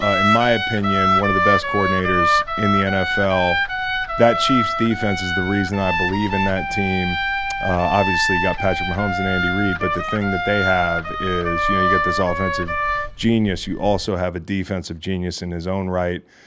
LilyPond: \new Staff \with { instrumentName = "oboe" } { \time 4/4 \tempo 4 = 147 e''4 fis''4 e''4 d''4 | cis''4 d''4 e''4 fis''4 | g''4 fis''4 e''2 | fis''2 a''4 ais''8 a''8 |
g''2. a''4~ | a''4 g''4 f''2 | d''8 dis''8 f''2 dis''4 | d''2 cis''4 d''4 | }